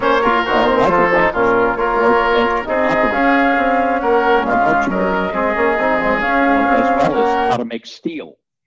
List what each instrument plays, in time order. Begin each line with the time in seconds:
0.00 bassoon A#3, trombone C#4, oboe C5, flute C#5
0.22 trombone F4, oboe A#4
0.44 bassoon D#3, trombone F#4, flute C5
0.66 trombone C4
0.87 bassoon F3, trombone F4, oboe A4
1.14 trombone D#4
1.32 bassoon A#2, trombone C#4, oboe F4, flute A#4
1.76 bassoon A#3, trombone F4, oboe A#4, flute C#5
2.65 bassoon C4, trombone D#4, oboe G#4, flute D#5
3.11 bassoon C#4, trombone C#4, flute F5
3.57 bassoon C4
3.99 bassoon A#3, oboe A#4, flute F#5
4.43 bassoon G#3, oboe F4, flute F5
4.88 bassoon F#3, oboe A#4, flute D#5
5.32 bassoon G#3, trombone C4, oboe G#4
5.54 bassoon A#3, trombone C#4
5.78 bassoon C4, trombone D#4
5.99 bassoon G#3, trombone C4
6.19 trombone C#4, bassoon C#4, flute F5
6.67 bassoon C4
7.11 bassoon A#3, oboe A#4, flute F#5